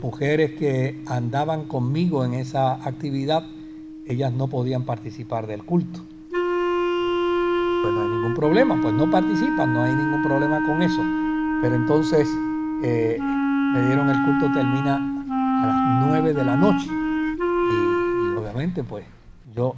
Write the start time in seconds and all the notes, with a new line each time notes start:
0.00 D#4
6.31 F4
8.39 D#4
13.15 C#4
15.26 C4
16.31 C#4
16.84 D#4
17.37 F4